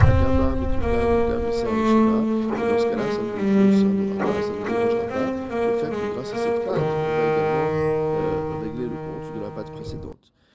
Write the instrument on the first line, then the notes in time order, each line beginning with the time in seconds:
double bass
0.00 C4
0.81 A#3
1.66 A3
2.56 A#3
2.97 G#3
3.37 G3
4.24 G#3
4.67 A#3
5.09 C4
5.50 A#3
5.91 G#3
6.33 A#3
6.76 D#3